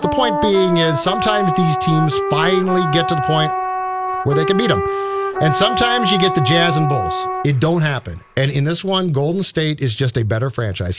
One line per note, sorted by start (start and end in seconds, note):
0.00 0.52 D4
0.52 1.05 E4
1.05 2.10 F#4
2.10 2.64 G4
2.66 4.27 F#4
4.30 5.34 G4
5.34 7.49 F#4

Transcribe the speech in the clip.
The point being is sometimes these teams finally get to the point where they can beat them. And sometimes you get the Jazz and Bulls. It don't happen. And in this one, Golden State is just a better franchise.